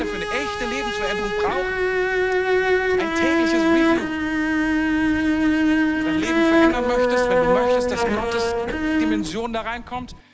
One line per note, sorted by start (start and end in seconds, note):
0.00 1.49 G#4
1.50 2.98 F#4
2.98 3.97 E4
3.99 6.22 D#4
6.24 6.71 E4
6.71 7.94 B3
7.94 8.06 A#3
8.08 8.18 G#3
8.18 8.68 A#3
8.71 9.21 D#4